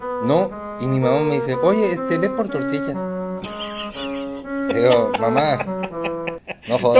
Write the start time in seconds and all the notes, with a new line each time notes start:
0.00 B3
0.50 G#3
1.00 A#3
1.50 B3
1.95 C4
2.47 C#4
2.92 F#3
3.43 G#3
3.93 C#3
4.42 C#4
4.90 B3
5.17 A3
5.43 G#3
5.65 F#3
5.89 E3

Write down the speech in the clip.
No, y mi mamá me dice, oye, este, ve por tortillas. Le Digo, mamá, no jodas.